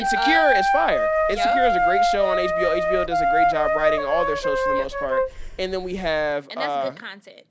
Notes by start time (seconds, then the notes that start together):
0.00 G5
0.88 D#5
1.35 F5
2.17 D#5
3.09 F5
3.53 D#5
3.97 C#5
4.42 C5
4.91 C#5
5.07 C5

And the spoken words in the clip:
Insecure up. is fire. Yep. Insecure is a great show on HBO. HBO does a great job writing all their shows for the Yep. most part. And then we have and that's uh, good content.